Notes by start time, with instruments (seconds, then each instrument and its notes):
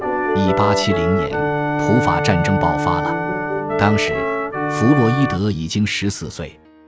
0.00 tuba B3, trombone D4, horn F#4, trumpet D5
0.25 tuba A3
0.44 tuba G3, horn B4, trumpet E5
0.87 tuba A3, trombone C#4, horn A4
1.29 tuba D3, trombone D4, trumpet F#5
3.02 tuba E3
3.27 tuba F#3
3.47 tuba G3
3.68 tuba A3, trumpet E5
4.13 trombone C#4
4.51 tuba D3, trombone F#4, trumpet D5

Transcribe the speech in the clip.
一八七零年，普法战争爆发了，当时弗洛伊德已经十四岁，